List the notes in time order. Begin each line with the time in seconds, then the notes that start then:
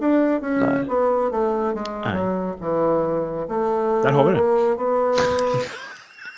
0.00 D4
0.40 C#4
0.88 B3
1.31 A3
1.74 G#3
2.11 F#3
2.60 E3
3.48 A3
4.33 A#3
4.77 B3